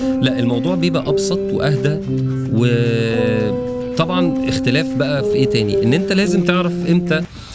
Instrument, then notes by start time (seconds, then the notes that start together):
tuba
0.00 C4
1.05 G3
2.05 C3
3.12 B3
4.13 C4
5.18 G#3
5.69 G3
6.23 F3